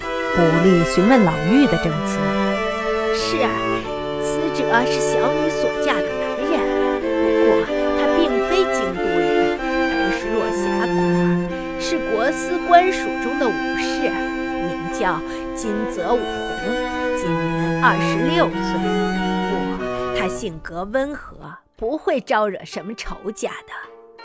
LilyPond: <<
  \new Staff \with { instrumentName = "violin" } { \time 4/4 \tempo 4 = 94 e''2 fis''4 e''4~ | e''2 d''2~ | d''2. c''4 | d''4 e''4 f''4 g''4 |
a''2 g''2~ | g''1~ | g''4 fis''2 gis''4~ | gis''4 fis''2 dis''4 | }
  \new Staff \with { instrumentName = "violin" } { \time 4/4 b'4 c''4. d''4.~ | d''4 cis''4 a'2~ | a'2 g'4 a'4 | g'2 a'4 c''4~ |
c''1~ | c''1~ | c''2 b'2 | cis''8 b'8 ais'8 gis'8 ais'4 fis'4 | }
  \new Staff \with { instrumentName = "viola" } { \time 4/4 g'2 a'4 b'4 | a'4. g'8 fis'2~ | fis'2 d'4 e'4 | d'4 c'4 f'4 e'4 |
f'2 e'2~ | e'1~ | e'2 dis'4 e'4~ | e'2 dis'8 cis'8 b4 | }
  \new Staff \with { instrumentName = "cello" } { \time 4/4 e'8 d'8 c'8 b8 a4 g4 | a4 a,4 d2~ | d4 d'8 c'8 b4 a4 | b4 c'4 d'4 c'8 ais8 |
a8 g8 f4 c'2~ | c'1~ | c'8 b8 a4 b4 e4~ | e4 fis2 b,4 | }
>>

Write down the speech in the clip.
卜力询问老妪的证词：是，死者是小女所嫁的男人，不过他并非京都人，而是若霞国，是国司官署中的武士，名叫金泽武弘，今年二十六岁。不，他性格温和，不会招惹什么仇家的。